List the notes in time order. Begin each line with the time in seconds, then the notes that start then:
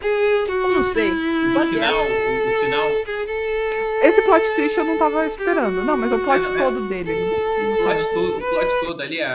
0.02 G#4
0.48 F#4
0.94 E4
1.88 A4
3.05 G#4
3.26 A4
5.38 G4
5.61 F#4
7.05 A4
8.40 B4